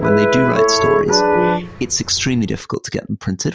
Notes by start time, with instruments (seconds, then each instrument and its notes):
0.00 tuba G#3, trombone E4, trumpet B4, horn B4
0.52 tuba A3, horn A4, trumpet C#5
0.82 tuba G#3
1.04 tuba F#3, horn G#4, trumpet B4
1.10 trombone D4
1.34 tuba F3